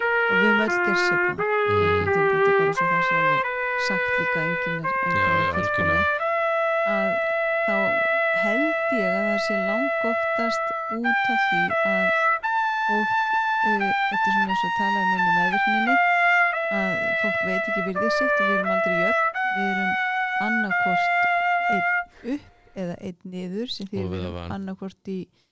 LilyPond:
\new Staff \with { instrumentName = "trumpet" } { \time 4/4 \tempo 4 = 87 ais'4 f'4 gis'4 g'4 | c''4 b'2 c''4 | d''4 e''2.~ | e''1 |
g''4 e''4 a''2 | g''8 a''8 ais''4 a''8 g''8 f''4 | e''2 d''4 e''4 | fis''2 f''2 | }